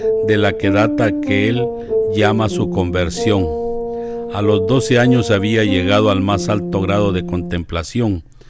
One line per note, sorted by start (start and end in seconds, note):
0.00 0.62 A3
0.62 1.25 D4
1.25 1.55 C4
1.55 1.87 A#3
1.88 2.19 A3
2.19 2.49 G3
2.49 3.12 F3
3.16 4.41 A#3
4.41 5.04 A3
5.04 5.65 A#3
5.65 6.28 C4
6.30 7.56 F3